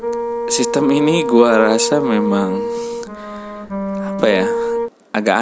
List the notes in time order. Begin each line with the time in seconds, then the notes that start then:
0.00 A#3
3.06 G#3
3.68 G3
4.28 A#3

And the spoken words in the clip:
sistem ini gue rasa memang apa ya agak